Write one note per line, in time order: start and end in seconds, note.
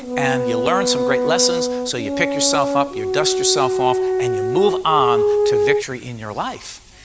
0.00 1.94 B3
1.97 2.90 C#4
2.90 4.84 F#4
4.87 5.82 G#4